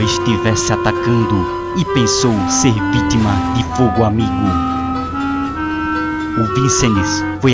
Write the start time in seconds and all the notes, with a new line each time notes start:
0.00 F4
1.84 G4
2.31 C4
2.74 D4
3.23 C4
3.66 B3
4.16 C4
5.09 C#4
5.52 D#4
6.45 F#4
6.91 D#4